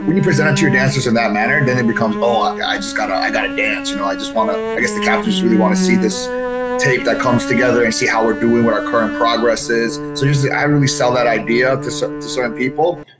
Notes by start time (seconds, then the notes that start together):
0.00 G3
0.89 G#3
2.64 C#4
4.35 A3
4.81 G#3
5.24 F#3
6.10 B3
6.96 C#4
7.83 D4
9.58 D3